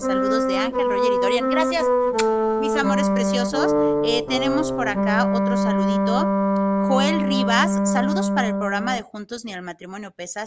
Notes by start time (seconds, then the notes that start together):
0.00 C4
0.72 B3
1.38 C4
1.77 B3
2.12 A3
2.82 G3
3.51 D3
4.26 C3
4.93 G3